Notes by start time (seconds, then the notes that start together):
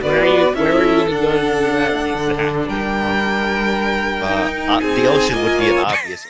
0.00 B3 F#4 B4 D5
0.53 C#4 E4 A4 E5
1.08 D4 F#5
2.14 D3
2.67 G3 A#4 G5
4.26 D#4
4.79 C4 G#4 G#5
5.32 A#3 F4 D#5
5.59 C#5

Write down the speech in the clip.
where are you where are you going to go to do that at? exactly Um uh, uh the ocean would be an obvious